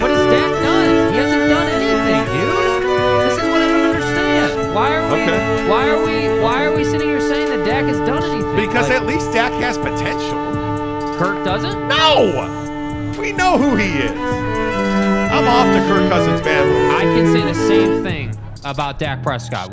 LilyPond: <<
  \new Staff \with { instrumentName = "violin" } { \time 4/4 \tempo 4 = 106 d''4 e''4 fis''4 e''4 | fis''4 d''4 e''4 fis''4 | e''1 | fis''1~ |
fis''1~ | fis''1~ | fis''2 e''2 | d''4 cis''8 b'4. a'4 | }
  \new Staff \with { instrumentName = "violin" } { \time 4/4 a'1 | cis''4 b'4 a'2~ | a'1~ | a'1~ |
a'1~ | a'1~ | a'4 b'2 a'4~ | a'8 gis'8 a'4. gis'8 e'4 | }
  \new Staff \with { instrumentName = "viola" } { \time 4/4 fis'4 e'4 d'4 cis'4 | fis'2 e'4 d'4 | cis'1 | d'1~ |
d'1~ | d'1~ | d'2. cis'4 | d'8 e'8 fis'4 e'8. d'16 cis'4 | }
  \new Staff \with { instrumentName = "cello" } { \time 4/4 d'4 cis'4 d'4 a4 | ais4 b4 cis'4 d'4 | a1 | d'2~ d'8. d4~ d16~ |
d1~ | d1 | d'8 cis'8 b8 a8 g4 a8 g8 | fis8 e8 d4 e4 a,4 | }
>>